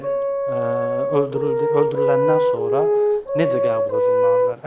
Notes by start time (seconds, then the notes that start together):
0.00 C#5
1.31 A#4
1.94 B4
2.56 G#4
3.25 C#5
3.89 B4